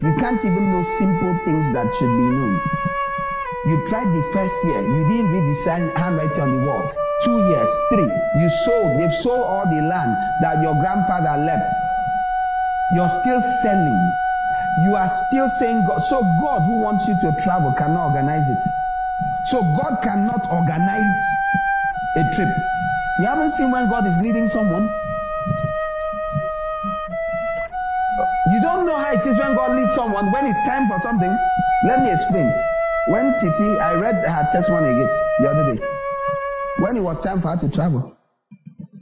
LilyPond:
\new Staff \with { instrumentName = "flute" } { \time 4/4 \tempo 4 = 52 a'4. b'8 cis''4 b'4~ | b'4 cis''4 d''4 e''4 | fis''1~ | fis''1~ |
fis''2 g''4 fis''4~ | fis''4 dis''2~ dis''8 e''8 | fis''4 dis''4 gis''4 fis''4 | e''4 dis''8 e''16 fis''16 dis''4 cis''4 | }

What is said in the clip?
You can't even know simple things that should be known. You tried the first year. You didn't read the sign, handwriting on the wall. Two years, three. You sold. They've sold all the land that your grandfather left. You're still selling. You are still saying God. So God who wants you to travel cannot organize it. So God cannot organize a trip. You haven't seen when God is leading someone? You don't know how it is when God leads someone. When it's time for something, let me explain. When Titi, I read her testimony again the other day. When it was time for her to travel,